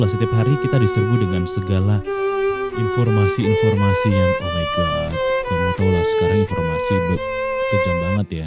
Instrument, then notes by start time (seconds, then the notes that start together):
violin
0.00 F#4
2.04 G4
2.72 F#4
3.06 G4
3.42 A4
3.76 B4
4.10 C5
4.40 D5
5.12 C5
5.43 B4
5.79 A4
6.49 B4
7.16 C5